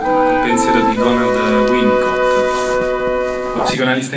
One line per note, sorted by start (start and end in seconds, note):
0.00 0.47 B3
0.00 0.47 D#4
0.00 0.49 B4
0.00 0.47 G5
0.47 0.94 C4
0.47 0.95 E4
0.47 0.95 A4
0.47 0.94 A5
0.94 3.75 B3
0.94 3.75 F#4
0.94 3.75 B4
0.94 3.75 D#5